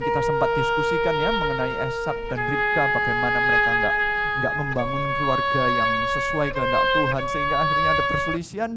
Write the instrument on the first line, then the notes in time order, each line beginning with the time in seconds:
oboe
0.00 A#4
2.36 G#4
4.77 C#5
6.53 C5
7.17 C#5